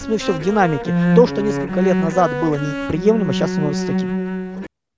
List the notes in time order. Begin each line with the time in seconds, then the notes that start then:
0.00 C#4
0.19 C4
0.43 A#3
0.85 F3
1.25 C#3
1.68 F#3
2.11 B3
2.54 C#4
2.93 F#3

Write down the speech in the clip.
смотрю все в динамике, то, что несколько лет назад было неприемлемо, сейчас становится таким.